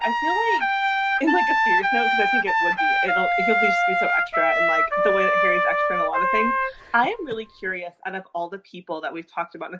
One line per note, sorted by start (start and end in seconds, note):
0.00 0.60 A#5
0.60 1.21 G5
1.26 1.82 A5
1.82 2.43 G5
2.46 2.76 A5
2.77 3.07 G5
3.07 4.30 F5
4.32 4.90 E5
4.90 6.13 D5
6.13 6.74 C5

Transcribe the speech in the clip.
I feel like in like a serious note, because I think it would be, it'll he'll be just be so extra and like the way that Harry's extra in a lot of things. I am really curious out of all the people that we've talked about, and I